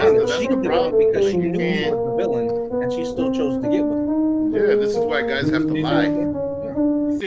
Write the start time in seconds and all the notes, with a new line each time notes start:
0.00 A3
0.23 B3
0.43 C4
0.68 B3
0.90 A3
1.14 G3
1.32 F3
1.82 A#3
2.70 B3
3.17 C4
3.62 D4
4.07 D#4
4.53 G#3
4.94 A#3
5.42 D#3
5.87 D4
6.32 C#4
6.74 D4